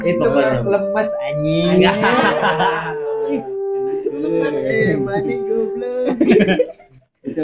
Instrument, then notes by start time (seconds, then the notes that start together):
horn
0.00 C5
0.63 D5
2.19 A#4
2.82 A4
3.43 G4
4.07 A4
4.67 G4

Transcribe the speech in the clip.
Itu pokoknya. lemes anjing. Enak. Eh, mana goblok. Itu